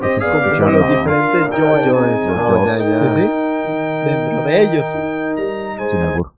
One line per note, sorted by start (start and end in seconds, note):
0.00 0.22 C4
0.00 0.19 G4
0.00 0.20 C5
0.00 0.19 D#5
0.19 0.64 B3
0.19 0.41 G#4
0.19 0.63 D5
0.19 0.62 F5
0.41 1.05 G4
0.63 1.08 C4
0.63 1.06 C5
0.63 1.07 D#5
1.06 1.51 D4
1.06 1.49 F4
1.06 1.93 A#4
1.06 1.50 F5
1.51 1.72 D#4
1.51 1.93 D#4
1.51 1.93 G5
1.72 1.94 D4
1.93 2.36 C4
1.93 2.35 D#4
1.93 2.36 G#4
1.93 2.78 G#5
2.35 2.78 A#3
2.35 2.77 D4
2.35 5.77 A#4
2.77 6.20 D#4
2.77 3.64 D#4
2.77 5.36 G5
3.64 4.93 D#3
4.94 5.36 D#4
5.36 5.78 G3
5.36 5.78 A#5
5.77 6.20 G#3
5.77 6.20 C5
5.77 6.20 G#5